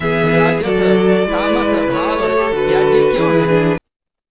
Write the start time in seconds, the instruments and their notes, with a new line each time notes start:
0.00 cello E3, viola B3, violin G#4 E5
0.63 cello F#3, viola F#4, violin A4 D5
1.25 cello G#3, viola E4, violin B4
1.89 cello A3, violin C#5
2.21 viola F#4, violin A4
2.37 viola G4
2.51 cello D3, viola F#4, violin B4
3.14 cello E3, viola E4, violin G#4
3.48 viola D4